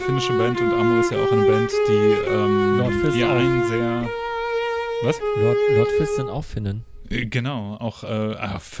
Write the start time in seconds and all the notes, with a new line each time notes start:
0.00 F#4
0.55 F4
1.13 G4
1.70 G#4
2.26 F#4
2.86 F4
4.04 A#4
5.19 G#4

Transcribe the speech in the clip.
finnische Band und Amor ist ja auch eine Band, die ähm, Lord Fist ja auch. einen sehr. Was? Lord, Lord Fist sind auch Finnen. Äh, genau, auch äh, ah,